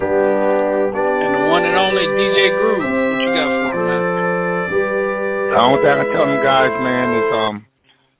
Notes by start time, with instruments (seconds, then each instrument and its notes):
0.00 tuba G3, trombone B3, horn D4, trumpet G4
0.90 tuba B3, trombone D4, horn G4, trumpet D5
1.86 tuba G3, trombone G4, horn B4
2.80 tuba C4, horn C5, trumpet E5
3.26 trumpet F5
3.71 tuba F3, trombone A4, trumpet D5
4.70 tuba G3, trombone G4, horn B4
5.61 tuba G#3, trombone E4, trumpet E5
6.55 tuba A3, horn A4, trumpet C5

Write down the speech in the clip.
And the one and only DJ Groove. What you got for him, man? The only thing I can tell them guys, man, is um,